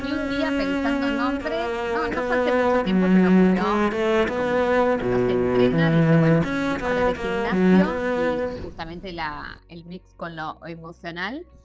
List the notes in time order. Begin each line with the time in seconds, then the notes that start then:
0.00 C#4
1.40 A#3
2.13 B3
2.85 F#3
3.58 G#3
3.92 A3
4.28 B3
5.01 B2
5.71 E3
6.44 C#4
6.80 B3
7.16 A#3
7.51 F#3
7.84 B3